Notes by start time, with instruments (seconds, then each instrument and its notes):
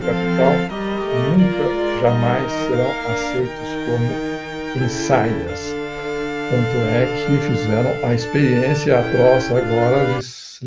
0.00 cello F3, viola C4, violin A4 F5
0.68 cello G3, viola G4, violin A#4 D#5
1.01 cello A3
1.35 cello A#3, viola F4, violin D5
1.71 cello G#3
2.05 cello G3, viola D#4, violin D#5
2.38 cello D#3
2.73 cello A#3, violin F5
3.09 viola D4
3.40 cello D#3, viola D#4, violin G5
4.78 cello C#3, viola E4, violin A4
5.47 cello D3, viola D4, violin F5
8.19 cello D4, violin A5
8.87 cello C#4, viola E4, violin G5
9.53 cello D4, viola F4, violin F5
9.89 viola G4, violin B4